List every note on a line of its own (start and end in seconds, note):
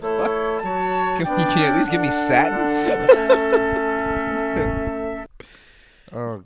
0.00 0.62 A3
0.00 0.63 E4
0.00 0.62 A4
0.00 0.58 C#5
0.58 1.24 F#3
0.58 1.24 F#4
0.58 1.20 A5
0.64 1.24 C#5
1.23 1.55 B3
1.23 3.09 D4
1.23 1.86 D5
1.23 1.85 G5
1.55 1.86 C#4
1.85 2.48 D4
1.85 5.26 A4
1.85 3.09 F#5
2.49 3.10 D3
3.09 5.26 A3
3.09 5.26 C#4
3.09 5.26 E5